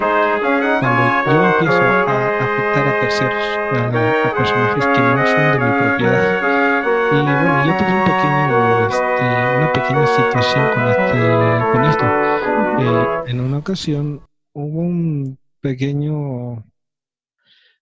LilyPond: <<
  \new Staff \with { instrumentName = "trumpet" } { \time 4/4 \tempo 4 = 145 c''4 f''8 fis''8 gis''4 fis''4 | f''4 dis''2.~ | dis''4. g''4 fis''4 f''8~ | f''8 fis''4 f''4 fis''4 f''8~ |
f''8 fis''4 gis''4 ais''4.~ | ais''8 fis''4 dis''2 e''8 | fis''4 dis''4 e''4. d''8 | cis''8 b'2~ b'8 cis''4 | }
  \new Staff \with { instrumentName = "trumpet" } { \time 4/4 gis'2 cis''4. c''8 | cis''4 c''2.~ | c''4. cis''4 c''4 cis''8~ | cis''8 dis''4 cis''2~ cis''8~ |
cis''4. b'8 cis''2~ | cis''4. b'2~ b'8 | cis''4 b'2 gis'4 | a'2 gis'8 fis'8 gis'4 | }
  \new Staff \with { instrumentName = "trombone" } { \time 4/4 dis'4 cis'8 dis'8 f'4 fis'4 | gis'1~ | gis'4. ais'4 gis'4.~ | gis'2~ gis'8 ais'4 gis'8~ |
gis'8 fis'4. f'8 fis'4.~ | fis'1~ | fis'2 b4 e'4~ | e'4 fis'4 d'4 e'4 | }
  \new Staff \with { instrumentName = "bassoon" } { \time 4/4 gis4 cis'4 cis4 dis4 | f8 fis8 gis2.~ | gis4. dis'4 gis4 cis'8~ | cis'8 c'4 cis'4 fis4 cis'8~ |
cis'8 ais4 cis'4 fis4.~ | fis8 ais4 b2~ b8 | ais4 b8 a8 gis8 fis8 e4 | a4 d4 b,4 e4 | }
>>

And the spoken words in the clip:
Cuando yo empiezo a afectar a terceros, a, personajes que no son de mi propiedad, y bueno, yo tuve un pequeño, este, una pequeña situación con este, con esto. Eh, en una ocasión hubo un pequeño